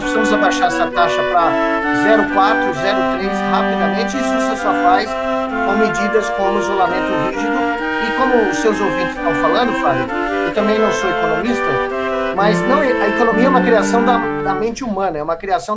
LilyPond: <<
  \new Staff \with { instrumentName = "clarinet" } { \time 4/4 \tempo 4 = 131 b'4. cis''8 d''4 e''4 | fis''4 g''4 e''4 d''4~ | d''4 e''4 f''4 e''4 | f''4 d''2 dis''4 |
f''4 g''2 gis''4 | g''2 f''4 e''4 | f''4 g''4 e''4 d''4 | c''4 d''8 c''8 ais'4 a'4 | }
  \new Staff \with { instrumentName = "oboe" } { \time 4/4 fis'2 b'4 a'4~ | a'4 g'2.~ | g'1 | f'2 ais'4. a'8 |
ais'2. c''4 | d''4 c''8 b'8 a'8 b'8 c''4~ | c''4 d''4 c''8 b'8 a'4~ | a'2~ a'8 g'4 fis'8 | }
  \new Staff \with { instrumentName = "clarinet" } { \time 4/4 d'4. e'8 fis'4 e'4 | d'2 c'4 b4~ | b4 c'4 d'4 c'4~ | c'4 ais4 f'4 dis'4 |
d'4 dis'2. | d'4 e'4 f'8 g'8 a'4~ | a'4 g'2 f'4 | e'4 d'2. | }
  \new Staff \with { instrumentName = "cello" } { \time 4/4 b2. cis'4 | d'4 b4 c'4 g4~ | g4 c'4 b4 c'4 | a4 ais2 c'4 |
ais4 dis'4 d'4 c'4 | b4 c'4 d'4 c'8 b8 | a4 b4 c'4 f8 g8 | a4 fis4 g4 d4 | }
>>